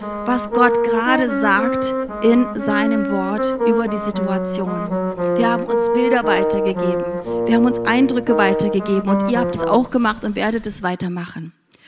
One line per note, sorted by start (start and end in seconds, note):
0.00 0.50 G#3
0.50 1.02 A#3
1.05 1.26 D#4
1.26 1.52 C#4
1.55 2.07 C4
2.07 2.56 G#3
2.56 3.34 C#4
3.36 3.58 C4
3.58 3.84 A#3
3.86 4.12 G#3
4.12 4.64 F#3
4.65 4.89 G#3
4.89 5.14 F#3
5.16 5.66 F3
5.66 6.18 A#3
6.21 6.73 D#3
6.74 7.23 F3
7.23 8.25 A#2
8.25 8.77 D#3
8.77 9.03 G#3
9.06 9.32 G3
9.33 9.55 F3
9.55 9.81 E3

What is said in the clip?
was Gott gerade sagt in seinem Wort über die Situation. Wir haben uns Bilder weitergegeben, wir haben uns Eindrücke weitergegeben und ihr habt es auch gemacht und werdet es weitermachen.